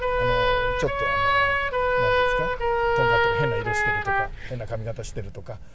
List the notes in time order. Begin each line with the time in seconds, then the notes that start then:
0.00 B4
0.86 C#5
1.71 B4
2.59 A#4
3.64 G#4
4.05 G4